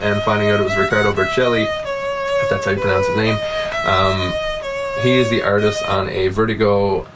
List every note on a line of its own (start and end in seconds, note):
0.00 0.67 D#5
0.67 0.90 E5
0.90 1.13 F#5
1.16 1.39 E5
1.40 1.85 D#5
1.85 2.76 C#5
2.76 3.22 B4
3.24 3.71 D#5
3.71 4.16 E5
4.16 4.61 D#5
4.61 5.54 C#5
5.58 6.04 D#5